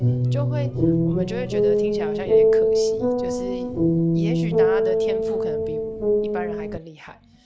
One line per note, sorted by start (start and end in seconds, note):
0.00 0.75 B2
0.78 1.14 E3
1.14 1.50 F#3
1.50 2.25 G#3
2.27 3.00 A3
3.00 3.75 B3
3.76 4.51 E3
4.51 6.00 A3
6.00 6.75 G#3